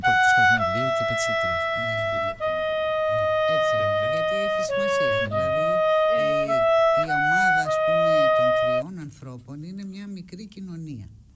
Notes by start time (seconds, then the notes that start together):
0.02 F#5
0.58 E5
2.39 D#5
4.68 C#5
5.30 D#5
6.47 E5
7.06 F#5
7.65 D#5